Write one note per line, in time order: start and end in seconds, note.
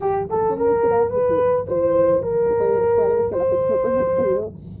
0.01 0.28 G4
0.29 0.56 A4
0.56 1.10 A#4
1.10 1.65 B4
1.67 2.22 C5
2.22 3.32 A#4
3.32 4.43 C5